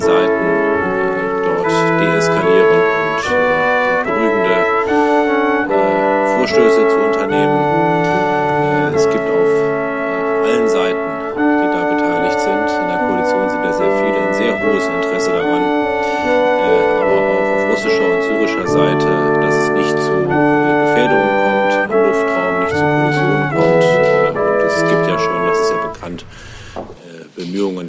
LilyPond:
<<
  \new Staff \with { instrumentName = "trumpet" } { \time 4/4 \tempo 4 = 74 a'2 b'4 cis''4 | d''4 e''4 fis''4 e''4~ | e''4 fis''2 e''4~ | e''2 fis''2~ |
fis''4 e''2 fis''4~ | fis''4 e''2 d''4~ | d''4 fis''4 g''4 e''4 | fis''4 e''4 d''4 cis''4 | }
  \new Staff \with { instrumentName = "horn" } { \time 4/4 e'4 fis'8 a'4 gis'8 a'4 | b'4 a'2 b'4 | a'1~ | a'1 |
b'2 a'2 | b'2 a'8 e'8 fis'4~ | fis'4 a'4 b'4 a'4~ | a'4 gis'8 a'8 b'8 gis'8 a'4 | }
  \new Staff \with { instrumentName = "trombone" } { \time 4/4 cis'2 e'2 | fis'4 e'4 d'8 cis'8 d'4 | cis'4 d'2 cis'4~ | cis'2 d'2~ |
d'2 cis'4 d'4~ | d'2 cis'4 a4~ | a4 d'2 cis'4 | d'8 cis'8 b4 e'2 | }
  \new Staff \with { instrumentName = "tuba" } { \time 4/4 a8 gis8 fis4 e4 a4 | b4 cis'4 d'4 g4 | a4 d8 e8 fis8 d8 a4~ | a2 d'4 cis'4 |
b4 g4 a4 d'8 cis'8 | b8 a8 g4 a4 d4~ | d4 d'4 g4 a4 | d4 e8 fis8 gis8 e8 a4 | }
>>